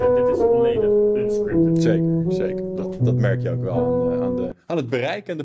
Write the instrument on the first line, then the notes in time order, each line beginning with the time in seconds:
tuba
0.00 B3
0.39 A#3
0.74 G#3
1.51 E3
2.25 F#3
2.99 B2
3.74 B3